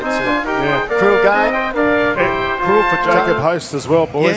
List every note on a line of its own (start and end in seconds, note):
0.00 0.23 C4
0.00 0.23 D#4
0.00 0.43 C5
0.00 0.47 G#5
0.24 0.43 D4
0.24 0.46 F4
0.43 0.86 D#4
0.43 0.67 G4
0.43 0.65 A#4
0.43 0.89 G5
0.66 0.88 G#4
0.66 0.87 C5
0.88 1.31 A#3
0.88 1.31 A#4
0.88 1.31 D5
0.88 1.31 F5
1.31 1.74 C4
1.31 1.54 D#4
1.31 1.74 D#5
1.31 1.51 G#5
1.51 1.74 C5
1.51 1.72 G5
1.74 2.17 D4
1.74 2.16 A#4
1.74 2.15 D5
1.74 2.17 F5
2.15 2.58 E4
2.15 2.59 G4
2.15 3.43 C5
2.15 2.60 G5
2.58 3.01 F4
2.58 3.43 F4
2.58 3.04 A5
3.02 3.43 A3
3.02 3.43 F5